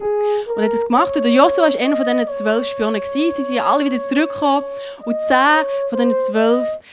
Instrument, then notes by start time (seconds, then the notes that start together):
horn
0.00 G#4
0.46 A#4
0.92 C#5
1.81 D#5
2.27 C#5
5.00 D#5
5.46 C#5
5.92 C5
6.34 D#5